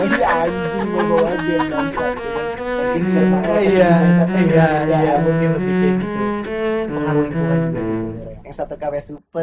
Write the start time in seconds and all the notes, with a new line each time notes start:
0.00 C#4
0.25 B3
0.45 A#3
0.82 G#3
1.30 D#4
1.71 C#4
1.95 B3
2.17 A#3
2.57 B3
3.01 F#3
3.46 G#3
3.65 F#3
3.88 F3
4.27 F#3
4.51 E3
4.70 D#3
5.16 E3
5.58 F#3
6.01 G#3
6.45 A3
6.88 D3
7.32 E3
7.74 A2